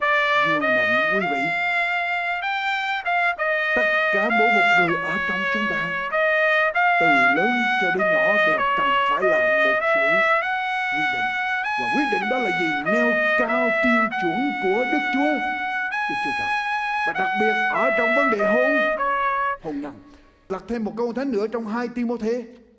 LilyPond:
\new Staff \with { instrumentName = "trumpet" } { \time 4/4 \tempo 4 = 98 d''4 dis''4 f''2 | g''4 f''8 dis''4. f''4 | cis''2 dis''4 f''4 | fis''4 dis''4 cis''4 dis''4 |
e''4 fis''2 gis''4 | fis''4 dis''4 e''4 fis''4~ | fis''2 gis''2 | fis''4 e''4 dis''4 cis''4 | }